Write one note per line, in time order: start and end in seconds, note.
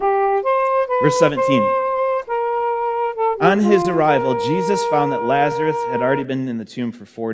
0.00 0.43 G4
0.43 0.87 C5
0.87 1.32 B4
1.35 2.24 C5
2.27 3.14 A#4
3.14 3.36 A4
3.36 3.58 G4
3.58 4.03 F4
4.04 6.25 A#4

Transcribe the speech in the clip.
Verse 17. On his arrival, Jesus found that Lazarus had already been in the tomb for four